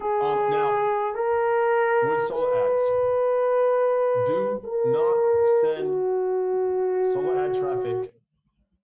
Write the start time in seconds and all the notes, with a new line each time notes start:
0.00 G#4
1.14 A#4
2.32 B4
4.63 A#4
5.76 F#4